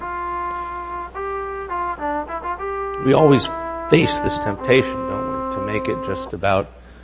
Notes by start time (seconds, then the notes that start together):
0.00 F4
1.14 G4
1.69 F4
1.98 D4
2.28 E4
2.43 F4
2.58 G4
3.17 F4
3.43 E4
4.00 D4
4.59 C4